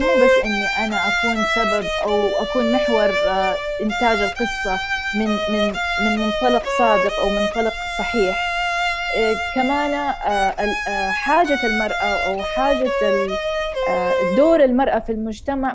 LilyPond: \new Staff \with { instrumentName = "violin" } { \time 4/4 \tempo 4 = 131 c''4 g''4 f''4 e''4 | dis''8 d''2.~ d''8~ | d''8 f''4 g''2 dis''8~ | dis''8 f''4 dis''4 cis''4 dis''8~ |
dis''8 f''2.~ f''8~ | f''2~ f''8 fis''8 gis''4~ | gis''4 fis''4 f''4 dis''4 | cis''4 dis''4 c''2 | }